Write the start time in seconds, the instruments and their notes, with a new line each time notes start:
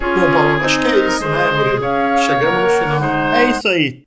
0.00 bassoon C#4, clarinet F4, oboe G#4, flute C#5
0.60 bassoon C4, clarinet D#4, flute D#5
0.90 oboe A#4
1.19 bassoon G#3, clarinet G#4, oboe C5
1.80 bassoon C#4, oboe C#5, flute F5
2.41 bassoon A#3, clarinet A#4, flute F#5
2.98 bassoon G#3, clarinet D#4, oboe C5